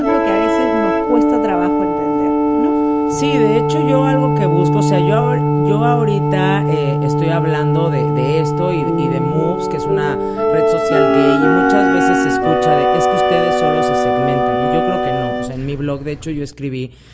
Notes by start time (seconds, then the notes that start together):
0.00 C#4 E4 A4 E5
1.03 D4 F#5
3.11 D3
8.83 E3
9.31 F#3
9.85 G3
10.36 A3 E5
10.88 C#4 G4
11.37 A#3 F#4 F#5
12.41 B3 D5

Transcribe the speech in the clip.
es lo que a veces nos cuesta trabajo entender, ¿no? Sí, de hecho yo algo que busco, o sea, yo, yo ahorita eh, estoy hablando de, de esto y, y de Moves, que es una red social gay, y muchas veces se escucha de, es que ustedes solo se segmentan, y yo creo que no, o sea, en mi blog de hecho yo escribí,